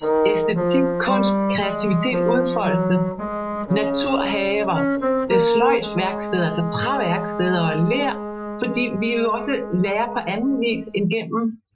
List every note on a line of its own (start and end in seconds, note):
0.01 0.53 D#3
0.54 1.06 F3
1.06 1.59 G3
1.59 2.11 G#3
2.11 2.62 F3
2.62 3.14 F#3
3.18 3.66 G#3
3.66 4.72 C#3
4.72 4.98 C#4
5.00 5.27 C4
5.28 5.79 A#3
5.79 11.05 G#3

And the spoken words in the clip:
æstetik, kunst, kreativitet, udfoldelse, naturhaver, øh, sløjt værksteder, altså træværksteder og lær, fordi vi jo også lærer på anden vis end gennem